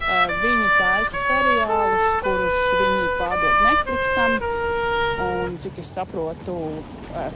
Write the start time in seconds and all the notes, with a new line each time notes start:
0.00 E5
0.28 D5
1.12 C#5
1.67 A4
2.22 B4
3.30 D5
3.85 C5
4.40 A#4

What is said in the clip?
Viņi taisa seriālus, kurus viņi pārdod Netflixam. Un, cik es saprotu,